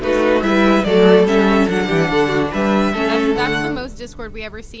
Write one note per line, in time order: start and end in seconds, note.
0.00 0.41 A3
0.00 0.42 D#4
0.00 0.44 F#4
0.00 0.42 B4
0.41 0.83 G3
0.41 0.84 E4
0.41 0.85 B4
0.41 0.84 E5
0.84 1.24 F#3
0.84 1.26 A3
0.84 1.86 A4
0.84 1.25 D5
1.24 1.66 G3
1.24 1.68 C#4
1.24 1.68 E5
1.68 1.89 F#3
1.68 2.94 D4
1.68 2.51 F#5
1.86 2.10 E3
1.86 2.07 G4
2.10 2.51 D3
2.10 2.27 A4
2.27 2.48 F#4
2.51 2.93 G3
2.51 2.92 B4
2.51 3.34 E5
2.92 3.35 A3
2.92 3.35 C#4
2.92 3.75 A4
3.34 3.78 D3
3.34 3.77 A3
3.34 3.76 F#5